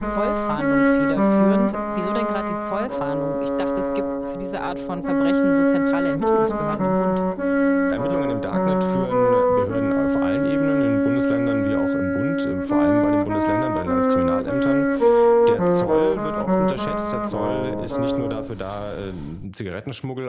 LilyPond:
\new Staff \with { instrumentName = "bassoon" } { \time 4/4 \tempo 4 = 104 gis4 cis'4 g4 gis4~ | gis4 cis2.~ | cis8. cis'2 a8 gis8 fis16~ | fis8. cis'4 cis4 fis4 b16~ |
b8. cis'2.~ cis'16~ | cis'2 d'4 dis'4 | c'4 cis'4 ais4 f8 dis8 | gis8 fis8 gis4 gis,4 cis4 | }